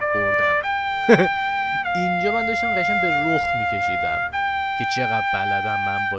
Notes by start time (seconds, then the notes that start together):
0.00 D5
0.63 G5
1.84 F5
4.32 G5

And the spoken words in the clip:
بردم. اینجا من داشتم قشنگ به رخ میکشیدم. که چقدر بلدم من با